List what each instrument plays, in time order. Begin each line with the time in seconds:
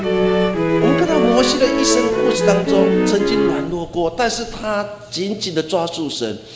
0.00 cello F#3, viola F#4, violin A4 D5
0.53 cello E3, viola E4, violin G#4 B4
0.81 violin C#5
1.04 cello F#3, viola A3, violin F#4 D5
1.32 cello G#3, viola B3
1.57 cello A3, viola C#4, violin E4 C#5
1.86 viola A3
2.11 cello D#3, violin F#4 B4
2.37 cello F3, viola G#3, violin G#4
2.65 cello F#3, viola A3, violin C#4 A4
2.91 viola B3, violin D#4
3.17 cello C#3, viola C#4, violin F4 G#4